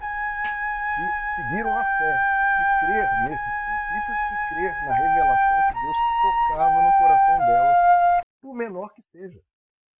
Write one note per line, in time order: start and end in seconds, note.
0.00 1.64 G#5
1.64 3.28 G5
3.29 4.89 G#5
4.89 5.71 G5
5.73 6.55 A#5
6.58 7.39 G5
7.39 8.21 F5